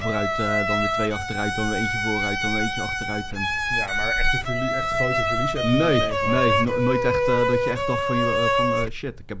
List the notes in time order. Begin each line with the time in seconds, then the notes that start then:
0.00 E5
1.10 F#5
3.35 G#5
3.87 F#5
4.45 E5
5.55 D#5
6.11 C#5
6.67 B4
7.75 C#5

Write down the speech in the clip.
vooruit, eh, dan weer twee achteruit, dan weer eentje vooruit, dan weer eentje achteruit. En ja, maar echt, verlie echt grote verliezen heb je nee, niet meegemaakt. nee zeg maar. no- nooit echt eh, dat je echt dacht van, je, van eh, shit, ik heb